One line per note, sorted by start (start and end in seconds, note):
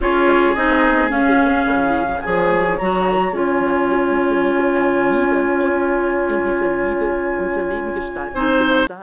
0.00 0.56 C#4
0.00 0.56 F4
0.00 2.24 G#4
0.00 0.54 C#5
0.54 1.11 C4
0.54 1.09 D#4
0.54 1.10 D#5
1.09 2.20 C#4
1.09 1.65 C#4
1.09 2.20 F5
1.65 2.20 C#3
2.20 2.80 F3
2.20 2.79 G#4
2.20 8.34 C#5
2.20 2.76 G#5
2.78 3.31 F#3
2.78 3.32 F#4
2.78 3.33 A#5
3.31 8.31 C#4
3.31 8.32 F4
3.31 8.87 G#5
8.34 8.87 C4
8.34 8.87 D#4
8.34 8.87 C5